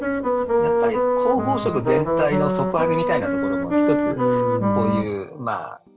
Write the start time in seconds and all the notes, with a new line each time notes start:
0.00 C#4
0.22 B3
0.47 A#3
0.92 B3
1.36 G#3
1.84 D#3
2.04 E3
2.30 F#3
2.75 B3
3.21 C#4
3.69 D4
4.17 B3
4.60 G3